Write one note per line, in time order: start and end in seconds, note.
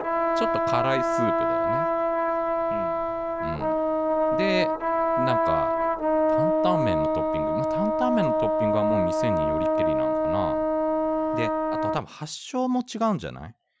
0.00 3.59 E4
3.59 4.79 D#4
4.79 5.98 E4
5.98 11.98 D#4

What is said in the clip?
ちょっと辛いスープだよね。うん。うん。で、なんか、担々麺のトッピング。まあ、担々麺のトッピングはもう店によりっきりなんかな。で、あと多分発祥も違うんじゃない？